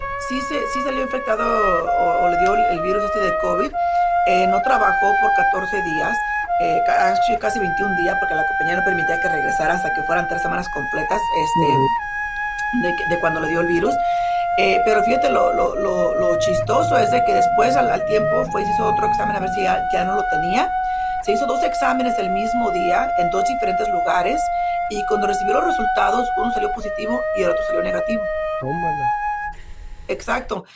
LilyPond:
\new Staff \with { instrumentName = "flute" } { \time 4/4 \tempo 4 = 65 cis''4. dis''8 f''4 dis''4 | f''4 g''4 gis''4 f''4 | g''2.~ g''8 gis''8 | ais''4 gis''2 f''4~ |
f''4 dis''4 f''4. dis''8 | gis''4 fis''2 f''4~ | f''2. fis''4~ | fis''4 dis''2 gis''4 | }